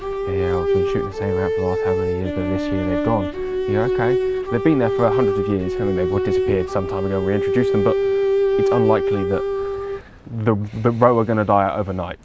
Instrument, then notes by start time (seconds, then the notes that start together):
viola
0.00 G4
1.12 A4
2.23 D4
3.33 F#4
4.45 G4
5.60 F#4
6.67 G4